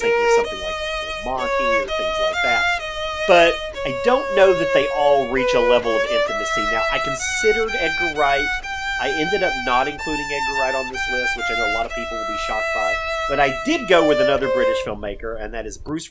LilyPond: \new Staff \with { instrumentName = "violin" } { \time 4/4 \tempo 4 = 129 ais'4 dis''2 cis''4 | dis''4 f''4 dis''2 | cis''2.~ cis''8 b'8~ | b'8 cis''8 d''8 e''2 fis''8~ |
fis''8 g''4 fis''4 g''4.~ | g''4. a''2 g''8~ | g''8 f''4 e''2~ e''8~ | e''2 d''4 c''4 | }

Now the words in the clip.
thinking of something like the Full Monty or things like that, but I don't know that they all reach a level of intimacy. Now, I considered Edgar Wright. I ended up not including Edgar Wright on this list, which I know a lot of people will be shocked by. But I did go with another British filmmaker, and that is Bruce